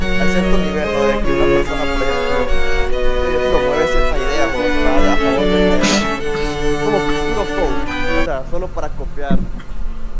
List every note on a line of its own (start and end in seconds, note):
0.00 0.81 F#3
0.00 0.82 A#4
0.00 0.80 C#5
0.00 0.42 F#5
0.42 1.24 D#5
0.81 1.24 G#3
0.81 1.24 G#4
0.81 1.23 C5
1.24 1.65 C#3
1.24 1.65 F4
1.24 1.66 G#4
1.24 1.64 C#5
1.64 2.07 C#4
1.64 2.45 G#4
1.64 2.90 C#5
1.64 2.47 F5
2.07 2.48 B3
2.45 2.89 A#3
2.45 4.32 F#4
2.45 2.89 F#5
2.89 4.13 B3
2.89 4.13 B4
2.89 3.73 D#5
3.73 4.14 E5
4.13 4.53 A#3
4.13 4.54 C#5
4.13 4.97 F#5
4.33 4.54 E4
4.53 4.73 B3
4.53 5.18 D4
4.53 5.16 B4
4.73 4.94 A3
4.97 5.15 G3
4.97 5.37 E5
5.15 5.36 A3
5.15 5.37 C#4
5.15 5.79 A4
5.37 5.78 F#3
5.37 5.99 D4
5.37 5.78 D5
5.79 6.00 G3
5.79 5.98 B4
5.79 6.20 E5
5.98 6.21 A3
5.98 6.21 C#4
5.98 7.84 A4
6.20 7.45 D3
6.20 8.07 D4
6.20 7.85 F#5
7.45 7.66 D4
7.66 7.86 C#4
7.85 8.26 B3
7.85 8.06 B4
7.85 8.26 G5
8.06 8.26 E4
8.06 8.26 C#5